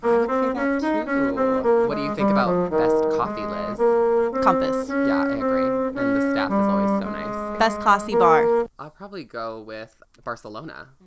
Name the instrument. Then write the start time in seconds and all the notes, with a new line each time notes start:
bassoon
0.03 A#3
0.27 C4
0.55 C#4
0.81 D#4
1.05 C#4
1.36 C4
1.62 A#3
1.88 G#3
2.18 G3
2.44 F3
2.69 D#3
3.23 G#3
3.77 A#3
4.31 C4
4.88 C#4
5.38 C4
5.94 C#4
6.48 G3
7.03 G#3
8.11 A#3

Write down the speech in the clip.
I would say that too. What do you think about best coffee, Liz? Compass. Yeah, I agree. And the staff is always so nice. Best classy bar. I'll probably go with Barcelona.